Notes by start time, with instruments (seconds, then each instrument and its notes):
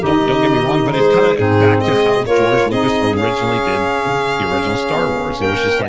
0.00 tuba D#3, saxophone D#4, clarinet G4, violin D#5
0.91 tuba G#3, clarinet G#4, violin C5
1.36 tuba G#2, saxophone C4, clarinet D#4, violin G#4
1.78 tuba G#3, clarinet G#4, violin D#5
2.25 tuba A#3, saxophone F4, clarinet A#4, violin C#5
2.69 tuba C4, saxophone D#4, clarinet G#4, violin D#5
3.15 tuba C#4, saxophone C#4, violin F5
4.05 tuba C#3
4.50 tuba C#4
4.93 tuba B3
5.39 tuba A#3, clarinet A#4, violin G5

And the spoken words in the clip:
Don't don't get me wrong, but it's kind of back to how George Lucas originally did the original Star Wars. It was just yeah.